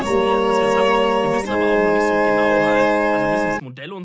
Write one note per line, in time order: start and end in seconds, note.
0.00 1.43 A#3
0.00 1.43 C#5
0.00 1.45 A#5
0.07 1.49 G3
1.43 3.60 G#3
1.43 3.57 D#4
1.43 3.59 C5
1.43 3.60 G#5